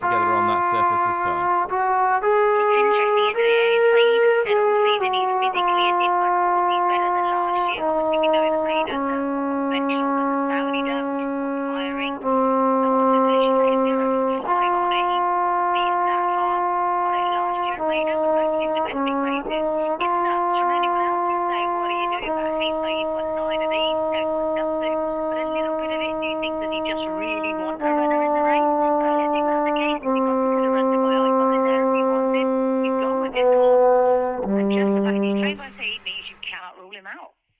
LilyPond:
\new Staff \with { instrumentName = "trombone" } { \time 4/4 \tempo 4 = 54 f'4. fis'8 gis'4 ais'4 | gis'8 fis'8 f'2 dis'4 | cis'2. c'4~ | c'4 f'2. |
dis'4 cis'8 dis'8 f'2 | dis'1~ | dis'4 d'2 c'4~ | c'2 b4 g4 | }